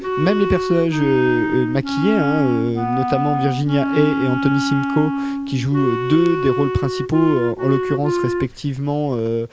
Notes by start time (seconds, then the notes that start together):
0.00 F#4
0.87 D#4
1.81 C#4
2.72 B3
3.63 C#4
5.71 F#4
7.09 F4
7.54 F#4
8.00 F4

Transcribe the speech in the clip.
même les personnages maquillés, hein, notamment Virginia Hay et Anthony Simcoe, qui jouent deux des rôles principaux, en, l'occurrence respectivement